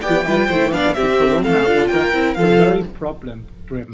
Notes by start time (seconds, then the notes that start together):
0.00 B3 G4 D5 G5
0.26 G3 F4 B4
0.47 A3 E4 C5
0.71 B3 D4 D5 F5
0.93 C4 G4 E5
1.43 A3 A4 F5
1.66 D4 F4
1.87 A#3 A#4 G5
2.13 C4 E4
2.34 F3 F4 A4 F5